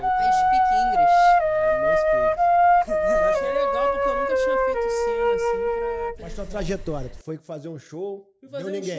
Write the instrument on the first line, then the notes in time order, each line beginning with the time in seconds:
flute
0.00 F#5
0.95 F5
1.39 D#5
2.36 F5
2.87 D#5
3.34 C#5
4.29 C5
4.74 A#4